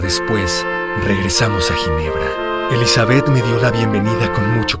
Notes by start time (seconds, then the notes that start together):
0.00 F3 F4 A4 C5
1.34 A#3 A#4 D5
2.03 G4 C5 D#5
2.35 A3 F4
2.68 A#3 D5
3.03 D3 A#4
3.36 D#3 G4 C5
3.70 C4 A4
3.89 G4
4.02 F3 F4 A4
4.38 D#4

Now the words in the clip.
después, regresamos a Ginebra. Elizabeth me dio la bienvenida con mucho